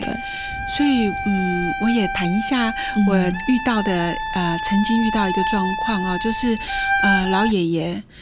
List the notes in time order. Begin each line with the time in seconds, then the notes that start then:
0.00 G5
3.33 A5
6.67 G5
7.23 A5